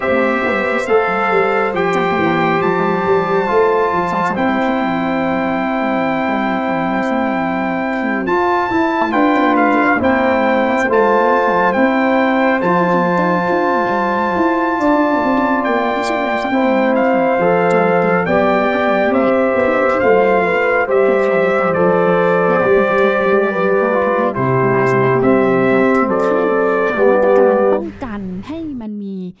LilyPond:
<<
  \new Staff \with { instrumentName = "trumpet" } { \time 4/4 \tempo 4 = 69 e''4 f''4 g''4 a''4~ | a''4 g''2.~ | g''4. a''4 g''8 f''8 g''8~ | g''8 a''4 g''4 a''4.~ |
a''2 g''4. f''8~ | f''4 g''4 e''4 f''4 | e''4 d''2. | c''4 e''4 d''2 | }
  \new Staff \with { instrumentName = "horn" } { \time 4/4 c''1~ | c''1~ | c''2~ c''8 b'4 c''8~ | c''1~ |
c''4 d''2 c''4~ | c''4 d''4 c''4. b'8 | c''2. b'4 | g'2 a'4 g'4 | }
  \new Staff \with { instrumentName = "trombone" } { \time 4/4 g'4 a'4 g'2 | f'4 e'2.~ | e'4. f'8 e'8 f'4 e'8~ | e'8 f'4 e'4 f'4.~ |
f'2. e'4 | a'4 g'2 f'4 | g'4 a'4 g'4. f'8 | e'4 c'2 b4 | }
  \new Staff \with { instrumentName = "tuba" } { \time 4/4 c'8 b8 a8 g8 f8 e8 f8 g8 | a8 f8 c'2.~ | c'4. f'8 e'8 d'4 c'8~ | c'8 a4 c'4 f4 f'8~ |
f'8 e'8 d'8 c'8 ais4 c'4 | f4 b4 c'8 b8 a4 | g4 f4 g2 | c4 c'4 fis4 g4 | }
>>